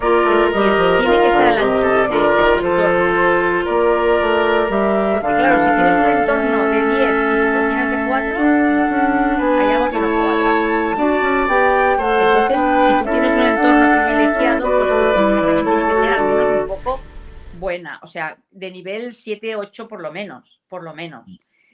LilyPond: <<
  \new Staff \with { instrumentName = "flute" } { \time 4/4 \tempo 4 = 115 d''4 dis''4 f''4 dis''4 | d''4 c''2 d''4~ | d''4 e''4 f''2 | e''1 |
fis''2 gis''4 a''4~ | a''2 g''4 fis''4 | g''4 e''4 fis''4 e''4 | d''2 cis''4 d''4 | }
  \new Staff \with { instrumentName = "oboe" } { \time 4/4 ais'2.~ ais'8 a'8 | ais'4 a'2 ais'4~ | ais'2 a'2~ | a'1~ |
a'2 b'4 cis''4~ | cis''4 d''2 c''4 | b'4 a'2. | b'2 a'2 | }
  \new Staff \with { instrumentName = "clarinet" } { \time 4/4 f'4 g'4 f'4 g'4 | f'1~ | f'4 g'4 d'2 | cis'1 |
d'2. e'4~ | e'4 fis'4 g'4 a'4 | d'4 e'4 d'4. e'8 | fis'4 e'4. fis'16 g'16 fis'4 | }
  \new Staff \with { instrumentName = "bassoon" } { \time 4/4 ais8 a8 g8 f8 dis8 d8 c4 | d8 dis8 f2 ais4 | a4 g4 d8 e8 f8 d8 | a1 |
d'4 cis'4 b4 a4~ | a4 d'8 cis'8 b4 a4 | b4 cis'4 d'4. cis'8 | b8 a8 g8 e8 a4 d4 | }
>>